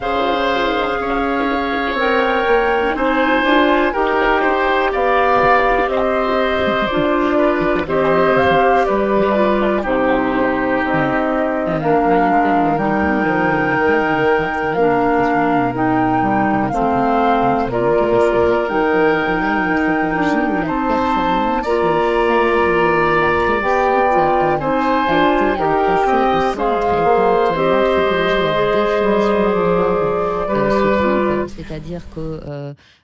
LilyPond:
<<
  \new Staff \with { instrumentName = "flute" } { \time 4/4 \tempo 4 = 61 f''2 g''4 gis''4 | g''4 f''4 dis''4 d''4 | dis''8 f''8 d''4 c''4 dis''4 | f''4 g''2 f''4 |
g''4 f''4 d''4 g''4~ | g''4 a''4 ais''2 | g''4 gis''4 g''4 f''4 | dis''2 d''2 | }
  \new Staff \with { instrumentName = "oboe" } { \time 4/4 c''4 cis''2 c''4 | ais'8 c''8 d''4 c''4. b'8 | c''4 b'4 g'2 | ais'1~ |
ais'4 c''4 ais'2~ | ais'4 c''4 d''2~ | d''4 c''4 ais'8 dis''8 c''4~ | c''2. b'4 | }
  \new Staff \with { instrumentName = "clarinet" } { \time 4/4 gis'2 ais'4 dis'8 f'8 | g'2. f'4 | g'4. f'8 dis'2 | d'4 dis'2 d'4 |
dis'4 c'4 f'4 dis'4~ | dis'2 f'2 | g'8 f'8 dis'8 f'8 g'4 gis'4 | g'4 gis'2 g'8 f'8 | }
  \new Staff \with { instrumentName = "bassoon" } { \time 4/4 cis4 cis'4 c'8 ais8 c'8 d'8 | dis'4 b4 c'4 d'4 | c'4 g4 c4 c'4 | ais8 gis8 g8 f8 dis4 ais4 |
dis'8 g8 a4 ais4 dis4 | dis'8 d'8 c'4 ais2 | b4 c'8 d'8 dis'8 c'8 gis8 ais8 | c'8 gis4 g8 f4 g4 | }
>>